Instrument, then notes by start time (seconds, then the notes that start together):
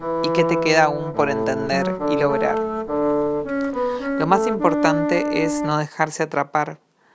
bassoon
0.00 E3
1.13 A2
1.70 F#3
1.98 D3
2.27 A3
2.86 D3
3.44 C#4
3.72 B3
3.99 C#4
4.28 A3
4.58 D4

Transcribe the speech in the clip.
y qué te queda aún por entender y lograr. Lo más importante es no dejarse atrapar